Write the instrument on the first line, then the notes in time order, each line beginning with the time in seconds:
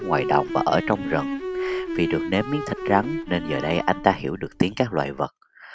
viola
0.00 F#4
0.48 E4
0.68 D#4
0.95 C#4
1.39 F#4
1.86 E4
2.33 G#4
2.77 F#4
3.04 E4
3.25 D4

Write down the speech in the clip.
ngoài đồng và ở trong rừng. Vì được nếm miếng thịt rắn nên giờ đây anh ta hiểu được tiếng các loài vật.